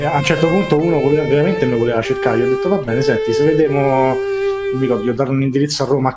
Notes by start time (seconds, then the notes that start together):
0.00 C5
0.79 A4
2.03 G4
2.87 A4
3.64 G4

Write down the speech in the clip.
No, a un certo punto uno voleva, veramente mi voleva cercare, io ho detto va bene, senti, se vediamo, non mi ricordo, io ho dato un indirizzo a Roma a